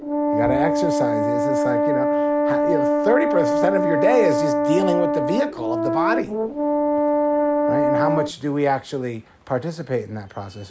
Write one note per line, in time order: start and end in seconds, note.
0.00 5.54 D4
5.56 6.25 E4
6.27 6.48 A3
6.48 8.31 D4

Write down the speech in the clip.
You got to exercise. It's just like, you know, you know, 30% of your day is just dealing with the vehicle of the body. Right? And how much do we actually participate in that process?